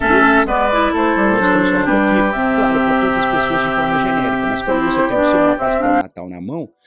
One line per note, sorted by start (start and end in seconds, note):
0.00 0.44 A3
0.00 0.46 C#4
0.00 0.46 A4
0.00 0.47 E5
0.44 0.91 G#3
0.44 0.69 B3
0.44 0.92 B4
0.44 0.94 D5
0.72 1.38 E4
0.92 1.16 A3
0.92 1.84 A4
0.92 1.87 C5
1.16 1.39 G3
1.38 1.86 F#3
1.38 2.31 D4
1.84 2.34 G3
1.84 6.01 G4
1.84 2.32 B4
2.32 4.66 C3
2.32 4.66 C4
2.32 4.65 E5
4.66 5.09 C4
4.66 5.12 E4
4.66 5.09 C5
5.09 5.55 B3
5.09 5.57 D4
5.09 5.56 D5
5.57 6.01 C4
5.57 5.80 C4
5.57 5.81 E5
5.80 6.01 D4
5.80 6.01 F5